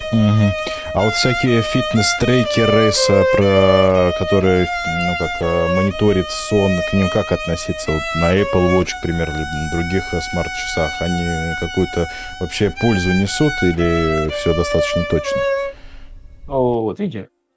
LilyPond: \new Staff \with { instrumentName = "violin" } { \time 4/4 \tempo 4 = 122 dis''2 f''4 dis''4 | f''8 dis''8 d''4 c''4 d''4 | dis''4 f''2 cis''4 | dis''1 |
e''4 cis''4 fis''2~ | fis''1~ | fis''2 g''4 fis''4 | e''4 d''2 cis''4 | }